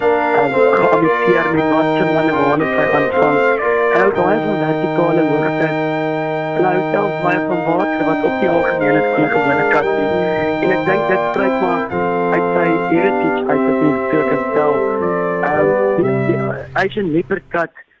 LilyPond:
<<
  \new Staff \with { instrumentName = "trumpet" } { \time 4/4 \tempo 4 = 116 f''2 d''4 g''4~ | g''4 dis''4 f''4 d''4 | g''1~ | g''2~ g''8 f''8 g''4~ |
g''4 f''2 g''4~ | g''2. f''4~ | f''2 e''2~ | e''4 d''2 e''4 | }
  \new Staff \with { instrumentName = "horn" } { \time 4/4 ais'4 c''4 ais'2~ | ais'4 c''2 ais'4~ | ais'1~ | ais'1 |
c''2 ais'2~ | ais'8 c''8 d''4 c''8 ais'8 a'4~ | a'4 g'2. | a'2 g'2 | }
  \new Staff \with { instrumentName = "trombone" } { \time 4/4 d'4 c'8 f'4. dis'4~ | dis'8 f'8 g'4 c'4 f'4 | dis'1~ | dis'1~ |
dis'2 d'4 dis'4~ | dis'4 f'4 e'4 c'4~ | c'4 d'4 c'2~ | c'2 b4 g4 | }
  \new Staff \with { instrumentName = "tuba" } { \time 4/4 ais4 a4 ais4 dis4 | dis'8 d'8 c'8 ais8 a4 ais4 | dis1~ | dis2 dis'4. d'8 |
c'8 ais8 gis4 ais8 gis8 g8 f8 | dis4 ais4 c'4 f4~ | f4 b4 c'4. b8 | a8 g8 f4 g4 c4 | }
>>